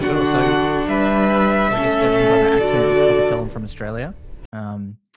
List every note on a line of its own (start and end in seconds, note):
0.00 0.86 D3
0.00 1.71 D4
0.00 0.86 F#4
0.00 0.87 F#5
0.86 1.72 G3
0.86 1.70 B4
0.86 2.59 E5
1.70 2.58 A3
1.70 2.60 C#4
1.70 3.41 A4
2.58 3.44 D3
2.58 3.45 F#4
2.58 3.44 D5